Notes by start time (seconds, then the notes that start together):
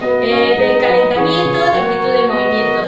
0.00 B3 F#4 D#5
0.27 A#3 C#4
0.56 G#3 D#4 B4
0.87 F#3
1.14 E3 G#4 C#5
1.44 C#3
1.72 F#3 F#4 A#4
2.29 B3 B4 D#5
2.55 A#4